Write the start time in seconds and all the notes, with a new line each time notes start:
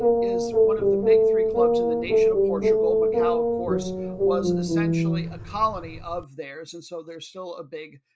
0.00 A#3
0.52 A3
0.80 G3
1.02 A3
1.54 A#3
2.09 A3
2.33 G3
2.62 A3
3.13 A#3
3.68 F#3
4.18 G3
4.43 F3
4.68 E3